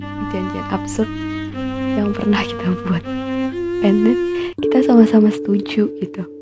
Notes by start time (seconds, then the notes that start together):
0.00 D4
1.00 D#4
1.53 C4
2.02 A#3
3.03 C4
3.52 F4